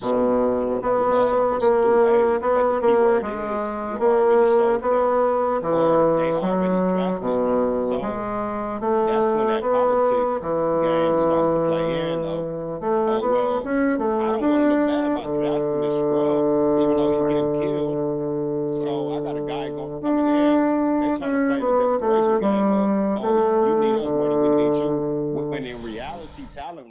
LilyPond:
\new Staff \with { instrumentName = "bassoon" } { \time 4/4 \tempo 4 = 75 b,4 b4 ais4 b8 ais8 | gis4 ais4 b4 e4 | fis4 b,4 gis4 a4 | b4 e2. |
a8 b8 cis'8 a8 d'4 d4~ | d1~ | d4 d'4. cis'8 b8 a8 | g4 a4 d2 | }